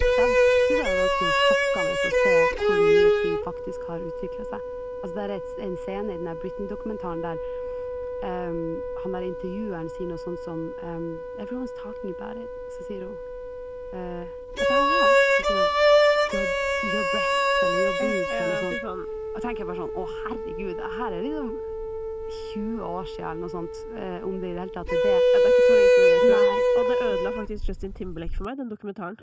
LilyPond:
\new Staff \with { instrumentName = "violin" } { \time 4/4 \tempo 4 = 70 b'4 cis''4. b'8 gis'4 | b'1~ | b'1~ | b'1~ |
b'4 cis''4 d''4 cis''4~ | cis''2 a'2~ | a'1~ | a'4 b'2. | }